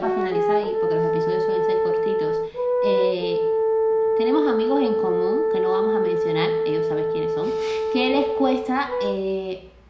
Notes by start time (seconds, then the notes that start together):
0.00 F#4
0.31 G#4
0.63 A4
2.54 B4
3.19 A4
8.87 B4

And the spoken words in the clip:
para finalizar, porque los episodios suelen ser cortitos, eh, tenemos amigos en común que no vamos a mencionar, ellos saben quiénes son, que les cuesta, eh,